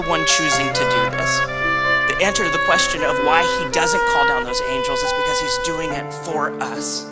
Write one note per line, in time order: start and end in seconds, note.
0.00 0.73 C#5
0.73 1.10 B4
1.12 1.47 C#5
1.47 2.22 D5
2.23 2.97 C#5
2.97 3.71 B4
3.71 4.45 A#4
4.46 5.95 B4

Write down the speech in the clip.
one choosing to do this. The answer to the question of why he doesn't call down those angels is because he's doing it for us.